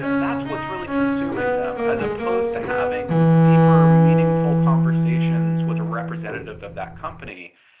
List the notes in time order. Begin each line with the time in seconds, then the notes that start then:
0.00 C#4
0.45 D#4
0.87 C#4
1.35 B3
1.76 A#3
1.99 G#3
2.18 A#3
2.67 B3
3.09 E3